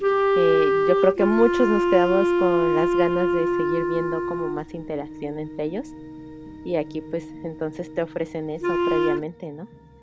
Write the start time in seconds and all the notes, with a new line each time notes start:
0.00 G4
1.16 F4
4.62 D#4
8.61 F4